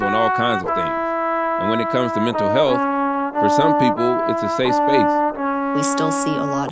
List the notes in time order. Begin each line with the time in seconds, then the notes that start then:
0.00 F#4
0.66 E4
2.32 D#4
2.67 C#4
3.33 D4
3.96 E4
4.67 D4
5.34 C#4